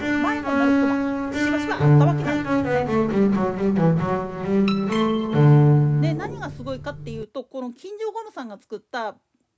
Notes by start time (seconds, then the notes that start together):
0.00 D4
0.43 C#4
1.33 D4
1.79 D3
2.24 D4
2.44 C#4
2.64 B3
2.87 A3
3.12 G3
3.35 F#3
3.57 G3
3.77 E3
3.99 F#3
4.44 G3
4.89 A3
5.33 D3